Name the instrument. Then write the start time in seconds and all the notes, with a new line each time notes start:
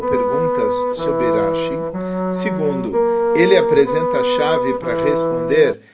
bassoon
0.00 B3
0.97 E3
1.92 F#3
2.92 A#3
3.84 B3
4.81 E3